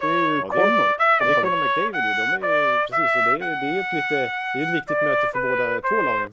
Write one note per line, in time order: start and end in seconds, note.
0.00 0.48 C#5
0.51 0.98 D5
0.98 1.20 E5
1.20 1.44 D5
1.44 1.92 C#5
1.92 2.41 F#5
2.41 2.90 D5
2.91 3.40 E5
3.40 4.85 F#5
4.87 5.33 D5
5.33 5.82 B4
5.83 6.27 C5